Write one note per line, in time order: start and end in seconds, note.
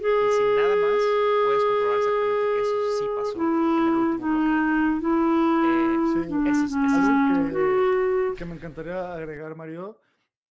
0.00 3.33 G#4
3.35 4.19 E4
4.19 5.00 D#4
5.00 6.25 E4
6.26 6.67 D4
6.67 7.51 C#4
7.51 8.34 F#4